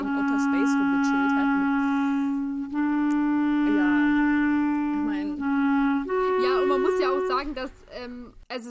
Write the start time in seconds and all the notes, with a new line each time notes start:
0.00 C#4
2.70 D4
5.37 C#4
6.05 F#4